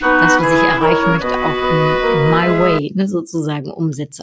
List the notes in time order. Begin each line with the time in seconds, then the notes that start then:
0.00 B3 D#4 F#4 B4
0.40 E3 E4 G#4
0.79 D#3 A#4 C#5
1.02 C#3
1.19 B2 F#4 B4 D#5
1.60 B3
2.01 A#3
2.40 G#3 G#4 E5